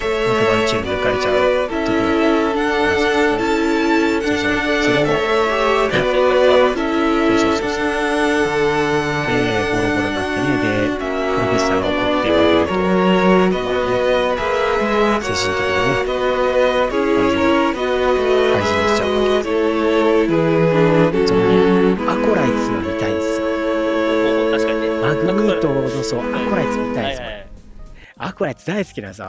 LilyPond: <<
  \new Staff \with { instrumentName = "violin" } { \time 4/4 \tempo 4 = 71 e''4 d''4 e''4 fis''4 | a''4 fis''4 e''4 d''4 | e''4 fis''2.~ | fis''4 e''4 d''4 cis''4 |
dis''4 e''4 fis''4 dis''4 | cis''4 dis''4 e''8 dis''8 cis''4 | b'4 a'4 b'4 cis''4~ | cis''2. b'4 | }
  \new Staff \with { instrumentName = "violin" } { \time 4/4 cis''4 b'4 a'2~ | a'4. d''8 cis''4 b'4 | a'1 | fis'2~ fis'8 gis'8 ais'4 |
b'2 cis''4 b'4 | gis'8 ais'8 b'2 a'4 | gis'4 fis'4 e'2~ | e'1 | }
  \new Staff \with { instrumentName = "viola" } { \time 4/4 a'4 fis'4 e'4 d'4 | e'4 d'8 a'4 g'8 fis'4 | e'4 d'2.~ | d'4 cis'4 d'8 e'8 fis'4~ |
fis'4 gis'4 fis'2 | e'4 fis'4 gis'8 fis'8 e'4~ | e'8 d'8 cis'4 b4 a4~ | a2. b4 | }
  \new Staff \with { instrumentName = "cello" } { \time 4/4 a4 b4 cis'4 d'4 | cis'4 d'4 a4 b4 | cis'4 d'4 d4 d'4~ | d'4 ais4 b4 fis4 |
b4 ais8 gis8 ais4 b4 | cis'4 b8 a8 gis4 a4 | e4 fis4 gis4 a4~ | a2. gis4 | }
>>